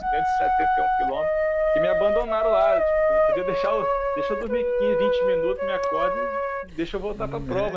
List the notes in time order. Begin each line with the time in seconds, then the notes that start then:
0.00 F#5
1.12 D#5
2.26 E5
2.79 D#5
3.32 C#5
4.48 B4
5.57 C#5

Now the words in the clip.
171 quilômetros. que me abandonaram lá. Tipo, podia deixar, deixa eu dormir 15, 20 minutos, me acordo e deixa eu voltar para a hum, prova,